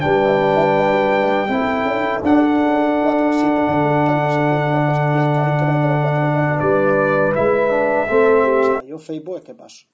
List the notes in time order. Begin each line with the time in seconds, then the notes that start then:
0.00 G3 D4 B4 G5
1.47 C4 E4 A4
1.85 C#4
2.22 D4 F#5
3.67 D3
6.59 G3 B4 D5
7.35 G#3 E4 E5
7.70 D4
8.07 A3 C4 A4
8.42 G4